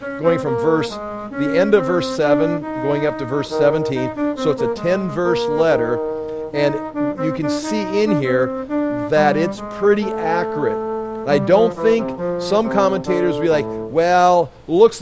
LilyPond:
\new Staff \with { instrumentName = "bassoon" } { \time 4/4 \tempo 4 = 138 cis'8 c'8 ais4 gis4 cis'4 | c'4 d'4 dis'2 | dis4 dis'8 d'8 c'8 ais8 gis4 | ais4 dis2 dis'4 |
d'8 c'8 d'8 dis'4 d'8 c'4 | d'4 g4 gis4 a4~ | a2 g8 f8 e8 c8 | f4 c4 d4 a,4 | }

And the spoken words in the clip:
going from verse, the end of verse 7, going up to verse 17. So it's a 10 verse letter and you can see in here that it's pretty accurate. I don't think some commentators be like, well, looks